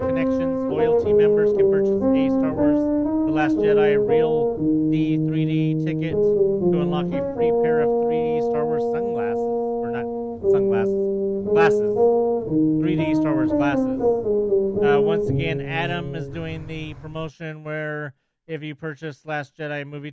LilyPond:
\new Staff \with { instrumentName = "tuba" } { \time 4/4 \tempo 4 = 118 c'4. ais8 gis4 g4 | c'4 d'4 dis'4 gis4 | ais4 dis2. | gis8 g8 f4 cis'8 ais4.~ |
ais1~ | ais8 g2 gis4 ais8~ | ais8 dis4 dis'4 d'8 c'8 ais8 | gis8 g8 gis4 cis2 | }